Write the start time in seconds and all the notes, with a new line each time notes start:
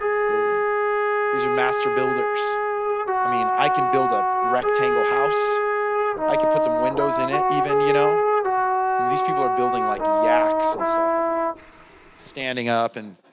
0.00 G#4
3.07 F#4
4.62 G#4
6.16 D#4
6.96 E4
7.31 F#4
7.68 G#4
8.44 F#4
9.99 D#4
10.79 E4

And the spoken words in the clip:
building. These are master builders. I mean, I can build a rectangle house. I could put some windows in it, even, you know. I mean, these people are building like yaks and stuff that are standing up and